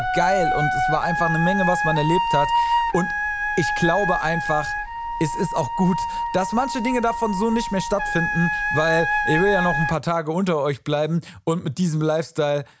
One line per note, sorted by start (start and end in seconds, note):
0.00 0.97 F#5
1.00 1.94 G#5
1.94 2.91 A#5
2.92 4.84 G#5
4.84 7.98 A#5
7.98 9.91 G#5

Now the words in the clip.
geil und es war einfach eine Menge, was man erlebt hat. Und ich glaube einfach, es ist auch gut, dass manche Dinge davon so nicht mehr stattfinden, weil ich will ja noch ein paar Tage unter euch bleiben und mit diesem Lifestyle